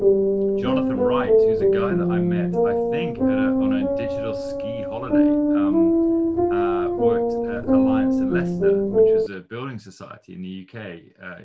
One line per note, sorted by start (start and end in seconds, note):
0.00 0.64 G3
0.64 0.96 C4
0.97 1.27 B3
1.27 1.59 A3
1.60 1.90 G3
1.90 2.53 F3
2.53 3.17 A#3
3.19 3.80 C4
3.80 5.08 C#4
5.10 5.72 D4
5.72 6.35 E4
6.37 6.98 F4
6.98 7.62 A#3
7.67 8.29 C4
8.29 8.60 F3
8.60 8.92 G3
8.93 9.25 A3